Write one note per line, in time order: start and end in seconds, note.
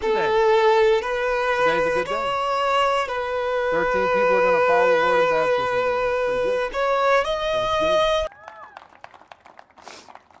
0.01 1.01 A4
1.01 2.05 B4
2.05 3.08 C#5
3.08 6.70 B4
6.72 7.24 C#5
7.24 8.27 D#5